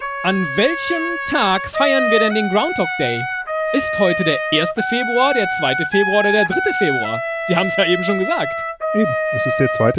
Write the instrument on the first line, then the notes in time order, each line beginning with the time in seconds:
trumpet
0.00 C#5
1.73 D#5
2.30 F#5
3.46 D#5
4.76 F#5
5.91 G#5
6.50 F#5
7.04 E5
8.80 D#5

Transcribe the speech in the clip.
An welchem Tag feiern wir denn den Groundhog Day? Ist heute der 1. Februar, der 2. Februar oder der 3. Februar? Sie haben es ja eben schon gesagt. Eben, es ist der 2.